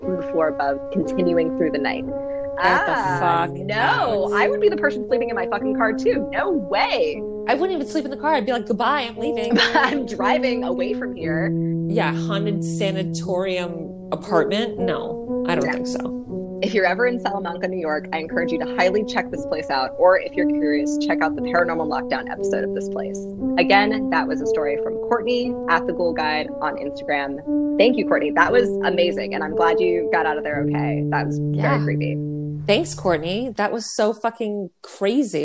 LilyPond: \new Staff \with { instrumentName = "tuba" } { \time 4/4 \tempo 4 = 59 cis'4 c'4 cis'4 cis4 | gis4 ais8 c'8 cis'4 gis4~ | gis4 ais4 b4 e4~ | e4 fis4 gis8 ais8 b4 |
fis2 b4 cis'4 | d'4 b4 g4 c'4 | a4 b4 cis'4 d'4 | g4 a4 d2 | }